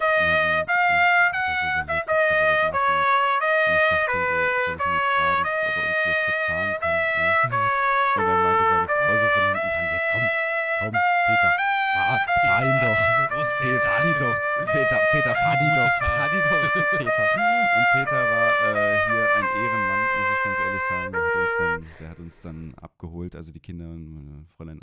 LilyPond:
\new Staff \with { instrumentName = "trumpet" } { \time 4/4 \tempo 4 = 88 dis''4 f''4 fis''8. e''16 dis''4 | cis''4 dis''4 b'4 cis''4 | dis''2 e''4 cis''4 | a'4 d''4 e''2 |
f''4 g''4 f''8 e''4 d''8~ | d''4. dis''4 f''4 d''8~ | d''4 dis''8 f''4 d''4 dis''8 | d''8 c''2~ c''8 ais'4 | }